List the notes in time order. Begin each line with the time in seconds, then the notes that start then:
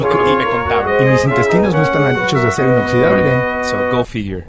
0.00 C#4 F4 G#4 C#5
0.22 C4
0.41 A#3 A#4
0.65 F#4
0.83 G#3 C5 D#5
1.06 G#4
1.27 C#4 F4 G#4 E5
1.47 B3 D#4
1.62 G#5
1.70 A#3 C#4 C#5 F#5
1.92 G#3
2.13 F#3 F#4 B4
2.34 A#4 E5
2.57 B3 B4 D#5